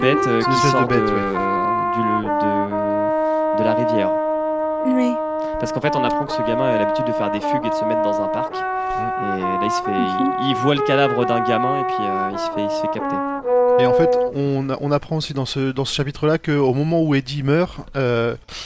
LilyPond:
\new Staff \with { instrumentName = "trombone" } { \time 4/4 \tempo 4 = 134 g'4 f'4 g'4 f'4~ | f'4 d'4 dis'2~ | dis'1~ | dis'4 d'4 dis'2~ |
dis'8 d'8 dis'2 fis'4~ | fis'4 f'4 fis'2 | gis'4 fis'2~ fis'8 e'8 | dis'4 cis'4 b2 | }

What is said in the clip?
bête euh, qui sort de, bête, ouais. euh, du, de, de la rivière. Oui. Parce qu'en fait, on apprend que ce gamin a l'habitude de faire des fugues et de se mettre dans un parc. Mm. Et là, il se fait, Mhm. il, il voit le cadavre d'un gamin et puis euh, il se fait, il se fait capter. Et en fait, on, apprend aussi dans ce, chapitre-là qu'au moment où Eddie meurt, euh,